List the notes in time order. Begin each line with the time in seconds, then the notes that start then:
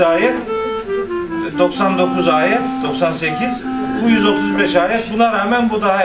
0.00 E4
0.44 A4
0.85 G4
1.06 F4
1.26 E4
1.50 D4
1.72 C4
3.22 B3
3.60 C4
4.06 D4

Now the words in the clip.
ayet 99 ayet 98 Bu 135 ayet. Buna rağmen bu daha